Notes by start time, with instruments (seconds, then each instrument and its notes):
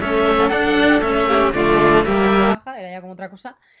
0.00 cello A3 C#4, violin A4, oboe E5
0.50 cello D4, oboe F#5
0.98 cello A3 C#4, oboe E5
1.28 violin G4
1.53 cello D3 A3, violin F4, oboe D5
2.04 cello G3 A#3, violin G4, oboe E5